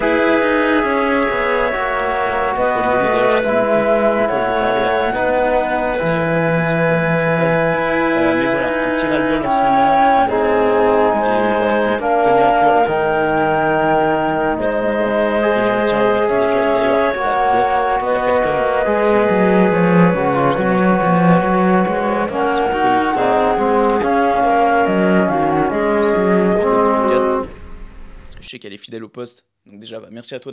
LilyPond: <<
  \new Staff \with { instrumentName = "flute" } { \time 4/4 \tempo 4 = 70 e''2. dis''4 | e''4 fis''2 gis''4~ | gis''2. g''4 | gis''2 f''4 g''4~ |
g''4 dis''2 e''4 | fis''4 dis''2 cis''4~ | cis''2 fis''2 | f''4 dis''8 f''16 fis''16 dis''2 | }
  \new Staff \with { instrumentName = "clarinet" } { \time 4/4 b'4 cis''2 b'4~ | b'4 cis''4 b'2~ | b'2. cis''4 | gis'4 c''4 ais'2~ |
ais'4 c''2 cis''4~ | cis''4 b'2.~ | b'2 ais'4 gis'4~ | gis'8 ais'4 fis'8 gis'4. fis'8 | }
  \new Staff \with { instrumentName = "trombone" } { \time 4/4 gis'2 fis'2 | e'2 dis'4 e'4~ | e'1 | dis'2 d'4 dis'4~ |
dis'2 gis'2 | fis'2 gis'4. fis'16 f'16 | fis'2 cis'8 fis'8 dis'8 c'8 | cis'2. c'4 | }
  \new Staff \with { instrumentName = "cello" } { \time 4/4 e'8 dis'8 cis'8 b8 ais4 b8 a8 | gis4 a4 b4 e4~ | e4 e'4 dis'4 cis'4 | c'4 gis4 ais4 dis4~ |
dis4 gis2 cis'4 | ais4 b8 ais8 gis8 fis8 f8 cis8 | fis8 f8 fis8 gis8 ais8 dis'8 c'8 gis8 | cis'8 ais8 fis8 dis8 gis8 fis8 gis4 | }
>>